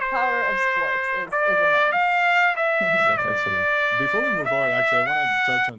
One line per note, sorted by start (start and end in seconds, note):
0.00 1.26 C5
1.31 1.92 D5
1.92 2.55 F5
2.56 3.17 E5
3.17 4.43 D5
4.44 5.06 E5
5.06 5.69 F#5